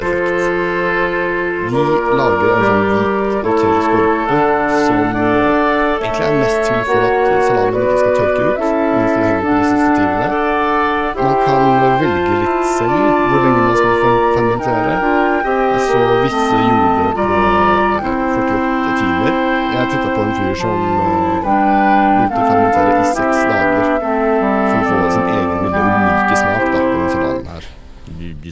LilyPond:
<<
  \new Staff \with { instrumentName = "flute" } { \time 4/4 \tempo 4 = 70 c''2 d''2 | cis''4 fis''2 e''4 | fis''4 d''4 e''4 fis''4~ | fis''4 g''4 a''2 |
ais''4 g''2 a''4 | ais''4 g''2. | a''4 g''4 f''4 e''4~ | e''4 d''2 c''4 | }
  \new Staff \with { instrumentName = "oboe" } { \time 4/4 a'2 ais'2 | a'2 d''4 cis''4~ | cis''4 b'4 a'2 | d''4 c''2 d''4~ |
d''4 ais'4 dis''2 | d''4 c''2.~ | c''4 b'4 a'4 g'4 | a'2 g'2 | }
  \new Staff \with { instrumentName = "clarinet" } { \time 4/4 f'2. g'4 | e'4 d'4 a'2 | fis'2 e'4 d'4 | a'4 g'4 f'2~ |
f'4 dis'8 f'8 g'4 c'4 | f'4 e'2. | f'8 e'8 d'4 c'8 d'8 e'8 d'8 | c'2 b4 e'4 | }
  \new Staff \with { instrumentName = "bassoon" } { \time 4/4 f2 ais4 g4 | a4 d4 d'4 a4 | ais4 b4 cis'4 d'4~ | d'4 e'4 f'8 e'8 d'8 c'8 |
ais4 dis'8 d'8 c'8 ais8 a4 | g4 c'2. | f4 g4 a8 b8 c'8 b8 | a8 g8 f4 g4 c4 | }
>>